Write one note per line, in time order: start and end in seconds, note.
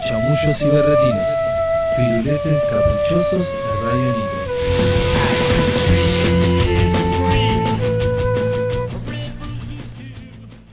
0.00 0.56 E5
0.60 1.10 D5
1.10 2.21 E5
2.26 3.37 D5
3.37 4.46 C#5
4.46 6.66 B4
6.66 7.77 A4
7.79 8.90 B4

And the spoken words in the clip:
chamullos y berretines. Firuletes caprichosos de Radio Nitro.